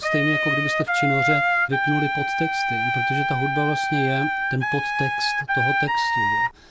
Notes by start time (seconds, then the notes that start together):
0.02 D#5
0.86 F5
1.71 G5
4.59 G#5
5.47 G5
5.87 A#5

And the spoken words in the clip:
stejné, jako kdybyste v činoře vypnuli podtexty, protože ta hudba vlastně je ten podtext toho textu. Že?